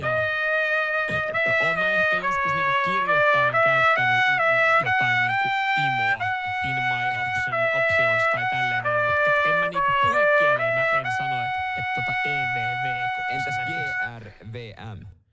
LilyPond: \new Staff \with { instrumentName = "trumpet" } { \time 4/4 \tempo 4 = 136 dis''2. e''4 | dis''4 cis''2 d''4 | e''4 fis''4 e''4 fis''4 | g''2 fis''2~ |
fis''4 e''2 fis''4 | d''2 cis''4 d''4 | e''4 fis''2.~ | fis''1 | }